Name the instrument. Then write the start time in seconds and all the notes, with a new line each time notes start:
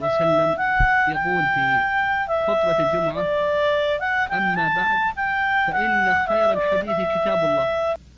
clarinet
0.00 E5
0.57 F#5
1.13 G5
2.27 E5
3.14 D5
3.99 F#5
4.29 G5
4.55 A5
5.16 G5
5.72 F#5
6.27 E5
6.54 D5
6.86 E5